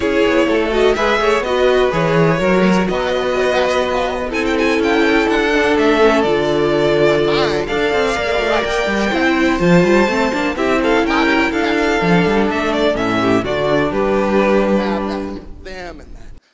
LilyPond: <<
  \new Staff \with { instrumentName = "violin" } { \time 4/4 \tempo 4 = 125 cis''4. dis''8 e''4 dis''4 | cis''2 dis''2~ | dis''4 gis''16 g''16 gis''8 g''4 fis''4 | e''4 d''2. |
f''2 g''2 | a''2 e''8 f''8 g''4 | f''2 e''8 d''8 e''4 | d''4 b'2. | }
  \new Staff \with { instrumentName = "violin" } { \time 4/4 gis'4 a'4 b'8 cis''8 b'4~ | b'4 ais'4 b'2~ | b'4 a'2.~ | a'1 |
d''2. c''4~ | c''2 g'8 a'8 ais'4 | a'2.~ a'8 g'8 | fis'4 g'2. | }
  \new Staff \with { instrumentName = "viola" } { \time 4/4 e'4. fis'8 gis'4 fis'4 | gis'4 fis'2.~ | fis'4 e'2~ e'8 d'8~ | d'8 cis'8 f'2. |
a'4 ais'2 e'4 | f'4 c'8 d'8 e'2~ | e'4 d'2 cis'4 | d'1 | }
  \new Staff \with { instrumentName = "cello" } { \time 4/4 cis'8 b8 a4 gis8 a8 b4 | e4 fis4 b2~ | b4 c'4 cis'4 d'4 | a4 d2. |
d'8 c'8 ais8 a8 ais8 g8 c'4 | f8 g8 a8 ais8 c'4 cis'4 | d'4 f8 g8 a4 a,4 | d4 g2. | }
>>